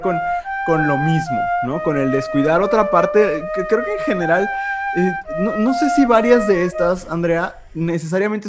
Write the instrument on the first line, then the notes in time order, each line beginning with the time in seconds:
flute
0.00 F5
0.43 G5
1.25 F5
1.69 D#5
2.55 D5
3.39 D#5
4.19 G5
5.24 D#5
5.66 F5
6.12 D#5
6.52 C#5
6.72 D#5